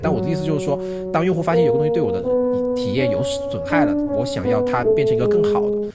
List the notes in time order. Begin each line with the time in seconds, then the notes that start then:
0.03 F#3
1.50 A#3
2.23 B3
2.97 C#4
3.70 D4
4.06 C#4
4.44 B3
4.83 A3
5.20 G#3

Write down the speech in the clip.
但我的意思就是说，当用户发现有个东西对我的体验有损害了，我想要它变成一个更好的，